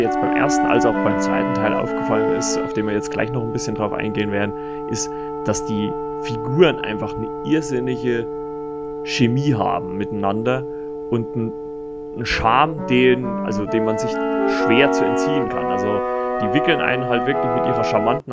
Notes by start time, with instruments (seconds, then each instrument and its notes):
0.00 clarinet D4, bassoon D4, saxophone F#4, flute F#5
0.91 bassoon G3, saxophone B4, flute E5
1.83 bassoon A3, clarinet C#4, saxophone A4
2.70 bassoon D3, clarinet D4, flute F#5
12.29 bassoon E3
12.76 bassoon F#3
13.20 bassoon G3
13.64 bassoon A3, flute E5
14.09 clarinet C#4
14.35 saxophone G4
14.54 bassoon A#3, saxophone F#4
15.46 clarinet B3, bassoon B3, flute D#5
16.38 bassoon B2
17.28 bassoon E3, saxophone G#4, flute E5